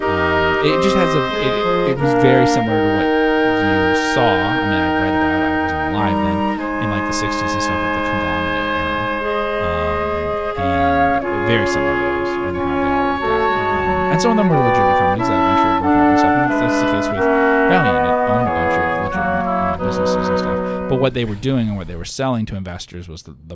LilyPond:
<<
  \new Staff \with { instrumentName = "flute" } { \time 4/4 \tempo 4 = 91 dis''2. f''4 | g''1~ | g''4 ais''4 gis''2~ | gis''2 dis''2 |
f''4 cis''2 gis''4 | a''2 g''4 a''4 | fis''4 e''2 dis''4 | cis''2 b'2 | }
  \new Staff \with { instrumentName = "oboe" } { \time 4/4 ais'4 c''2 ais'4~ | ais'1~ | ais'2 c''2~ | c''1 |
cis''4 gis'2 cis''4~ | cis''2 d''4 e''4 | a'4 b'4 fis'2 | gis'4 fis'8 e'8 dis'2 | }
  \new Staff \with { instrumentName = "clarinet" } { \time 4/4 g'2 gis'4 d'4 | dis'1~ | dis'1~ | dis'2 gis'2~ |
gis'4 f'2. | fis'2. e'4 | d'2 cis'4 b4~ | b4 ais4 fis2 | }
  \new Staff \with { instrumentName = "bassoon" } { \time 4/4 dis'4 c'4 gis8 f8 ais4 | dis2. dis'4~ | dis'4 g4 gis2~ | gis1 |
cis'4 cis2 cis'4 | a8 gis8 fis4 b4 cis'4 | d'4 gis4 ais4 b4 | e4 fis4 b,2 | }
>>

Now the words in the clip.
Um, it just has a. It it was very similar to what you saw. I mean, I read about. I wasn't alive then in like the '60s and stuff with the conglomerate era. Um, and very similar to those and how they all worked out. Um, and some of them were legitimate companies that eventually were broken up and stuff. And that's the case with Valeant. It owned a bunch of legitimate uh, businesses and stuff. But what they were doing and what they were selling to investors was the, the